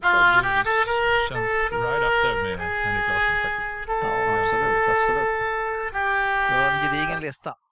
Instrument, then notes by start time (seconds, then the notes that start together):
oboe
0.02 F4
0.42 G4
0.64 A4
0.86 A#4
1.33 A4
1.71 A#4
2.58 G#4
3.87 A4
5.92 G4